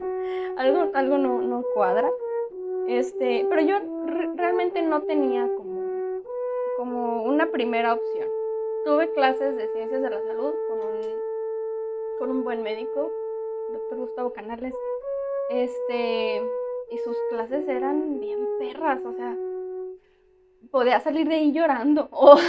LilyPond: \new Staff \with { instrumentName = "horn" } { \time 4/4 \tempo 4 = 96 fis'4 g'8 fis'4 b'4 ais'8 | fis'4 g'4 e'4 a'8 g'16 fis'16 | g'4 fis'4 b'4 a'4~ | a'1~ |
a'1~ | a'2.~ a'8 b'8 | cis''4 b'2 ais'4 | fis'4 gis'4 fis'2 | }